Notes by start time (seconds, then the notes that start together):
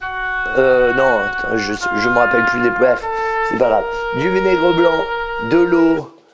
0.01 F#4
1.80 F4
3.01 A4
3.60 A#4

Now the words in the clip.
euh, non, je ne me rappelle plus des. Bref, c'est pas grave. Du vinaigre blanc, de l'eau,